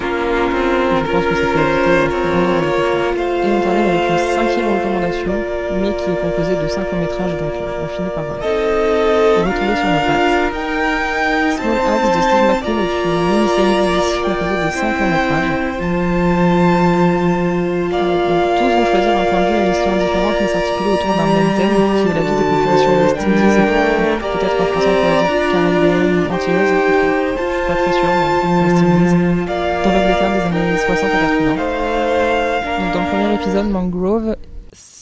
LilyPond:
<<
  \new Staff \with { instrumentName = "violin" } { \time 4/4 \tempo 4 = 57 ais'2. f''4~ | f''4 d''2. | dis''4 f''4 g''4 a''4 | ais''4. g''4. a''4~ |
a''4 f''2 ais''4~ | ais''4 a''4 g''4 ais''4~ | ais''4 g''4 a''2 | f''4 g''4 f''2 | }
  \new Staff \with { instrumentName = "violin" } { \time 4/4 f'4 ais'8 c''8 cis''4 c''4~ | c''4 ais'2. | a'4 ais'2 c''4 | d''2 c''2~ |
c''4 d''2.~ | d''4. c''8 ais'4 d''4~ | d''4 c''2. | d''4 ais'4 c''4 ais'4 | }
  \new Staff \with { instrumentName = "viola" } { \time 4/4 cis'4 f'2.~ | f'1 | dis'4 f'16 d'16 f'8 dis'2 | f'2 e'4 f'4~ |
f'1 | g'4 fis'4 d'4 g'4 | f'4 g'4 f'2~ | f'4 dis'2 d'4 | }
  \new Staff \with { instrumentName = "cello" } { \time 4/4 ais8 c'8 cis'4 c'8 ais8 a4~ | a4 ais2. | c'4 d'4 dis'4 c'4 | ais2 c'4 f4~ |
f4 ais2. | g4 d4 g8 a8 ais8 c'8 | d'4 dis'4 f'4 f4 | ais4 dis'4 a4 ais4 | }
>>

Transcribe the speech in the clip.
et je pense que ça peut habiter bon nombre de cauchemars. Et on termine avec une cinquième recommandation, mais qui est composée de cinq longs métrages, donc on finit par retomber sur nos pattes. Small Axe de Steve McQueen est une mini-série BBC composée de cinq longs métrages. Euh, donc tous vont choisir un point de vue et une histoire différente, mais s'articuler autour d'un même thème, qui est la vie des populations West Indies. Donc peut-être qu'en français on pourrait dire caribéenne ou antillaise, en tout cas. Je suis pas très sûr, mais West Indies. Dans l'Angleterre des années 60 à 80. Donc dans le premier épisode, Mangrove,